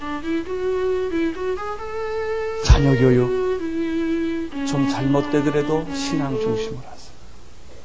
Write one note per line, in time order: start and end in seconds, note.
0.00 0.22 D4
0.22 0.45 E4
0.46 1.11 F#4
1.11 1.33 E4
1.35 1.56 F#4
1.56 1.78 G#4
1.78 2.68 A4
2.71 3.17 A#4
3.18 3.59 F#4
3.59 4.49 E4
4.52 4.95 C#4
4.95 5.85 D4
5.86 6.29 C#4
6.29 6.74 A3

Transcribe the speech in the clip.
자녀 교육 좀 잘못되더라도 신앙 중심으로 하세요.